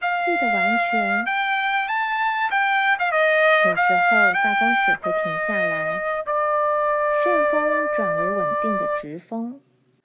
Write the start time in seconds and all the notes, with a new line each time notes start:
0.01 F5
1.26 G5
1.88 A5
2.50 G5
2.99 F5
3.11 D#5
3.76 F5
4.34 G5
5.03 D#5
6.26 D5